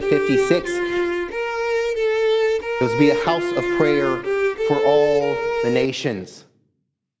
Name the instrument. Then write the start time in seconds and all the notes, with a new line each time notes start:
violin
0.00 G4
0.63 F4
1.31 A#4
1.94 A4
2.61 A#4
3.25 F4
4.24 G4
4.57 A4
5.21 A#4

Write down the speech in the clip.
56. It was to be a house of prayer for all the nations.